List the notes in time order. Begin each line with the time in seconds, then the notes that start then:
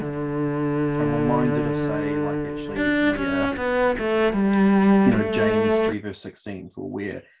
0.00 D3
2.76 D4
3.16 C#4
3.56 B3
3.98 A3
4.32 G3
5.14 A3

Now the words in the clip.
I'm reminded of say like actually where you know James three verse sixteen for where